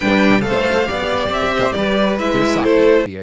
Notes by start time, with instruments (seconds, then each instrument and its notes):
0.00 cello G3, viola D4, violin B4 G5
0.41 cello A3, viola A4, violin C5 F5
0.85 cello B3, viola G4, violin D5
1.29 cello C4, violin E5
1.52 violin C5
1.72 cello G3, violin B4 D5
2.18 cello G#3, viola E4, violin E5
2.62 cello A3, violin A4 C5